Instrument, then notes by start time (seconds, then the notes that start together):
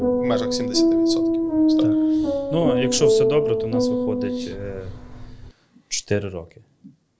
tuba
0.00 B3
0.73 E4
1.48 D#4
2.23 C#4
2.63 B3
2.99 A3
3.71 B3